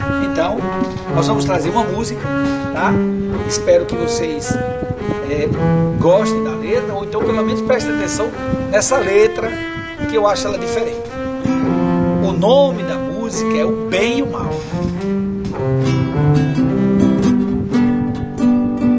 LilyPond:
\new Staff \with { instrumentName = "double bass" } { \time 4/4 \tempo 4 = 108 cis'4 fis4 cis4 gis4 | cis'4 g4 gis4 ais4 | b4 gis4 e4 a4 | gis4 a4 d'4 c'4 |
f'4 e'4 d'8 c'8 ais4 | c'4 f2 c'4 | a4 ais4 dis8 f8 g4 | c4 d4 g2 | }